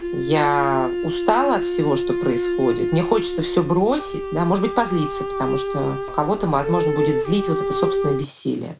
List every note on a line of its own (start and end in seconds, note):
0.00 3.96 F4
3.97 6.61 G4
6.61 7.24 A4
7.24 8.23 G4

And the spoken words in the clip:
я устала от всего, что происходит. Мне хочется все бросить, да, может быть, позлиться, потому что кого-то, возможно, будет злить вот это собственное бессилие.